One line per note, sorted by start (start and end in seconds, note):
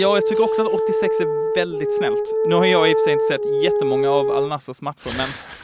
0.00 1.69 A4
1.69 2.25 G#4
2.25 3.35 A4
3.35 4.48 G#4